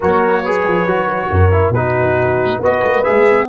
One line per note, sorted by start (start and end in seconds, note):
0.00 0.67 F#3
0.00 0.44 F#4
0.00 0.42 A#4
0.00 1.73 C#5
0.42 0.87 G#4
0.42 1.29 B4
0.67 0.86 F3
0.86 1.29 F#3
0.86 1.52 F#4
1.30 1.70 F#2
1.30 1.73 A#4
1.52 1.73 E4
1.70 2.57 B2
1.70 2.62 D#4
1.70 2.58 F#4
1.70 2.60 B4
2.58 2.81 B3
2.58 3.04 F#4
2.58 3.45 B4
2.58 3.03 D#5
2.83 3.05 A#3
3.03 3.45 G#3
3.03 3.45 G#4
3.03 3.45 E5